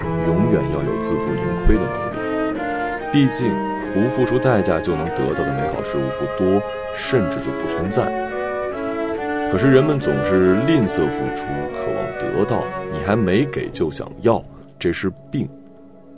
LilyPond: <<
  \new Staff \with { instrumentName = "flute" } { \time 4/4 \tempo 4 = 141 b'2 c''2 | d''4 dis''4 f''4 g''8 gis''8 | ais''4 gis''2~ gis''8 fis''8~ | fis''8 f''4 dis''2~ dis''8~ |
dis''8 e''4 cis''4 fis''4 d''8~ | d''8 e''4 fis''4 e''4 d''8~ | d''8 e''4 fis''2 e''8~ | e''8 d''8 cis''2. | }
  \new Staff \with { instrumentName = "horn" } { \time 4/4 gis'2 a'2 | ais'4 a'4 ais'2~ | ais'4 c''2~ c''8 ais'8~ | ais'8 gis'8 ais'8 c''2~ c''8~ |
c''8 cis''4 gis'4 cis''4 b'8~ | b'8 a'2~ a'8 g'8 fis'8 | b'8 a'2~ a'8 b'8 cis''8~ | cis''8 b'4. ais'2 | }
  \new Staff \with { instrumentName = "cello" } { \time 4/4 e'2. f'4~ | f'4 dis'4 f'4 dis'4~ | dis'2.~ dis'8 cis'8 | dis'8 f'8 g'8 gis'2~ gis'8~ |
gis'4. e'4 fis'4.~ | fis'8 e'4 d'4 cis'4 d'8~ | d'8 e'4 d'8 e'8 fis'4.~ | fis'1 | }
  \new Staff \with { instrumentName = "double bass" } { \time 4/4 e2 a4 f4 | ais4 c'4 d'4 dis'4 | g4 gis2~ gis8 ais8 | c'8 cis'4 gis2~ gis8~ |
gis8 cis'4. b8 a4 b8~ | b8 cis'4 d'4 a4 b8~ | b8 cis'4 d'2 ais8~ | ais8 b4 fis2~ fis8 | }
>>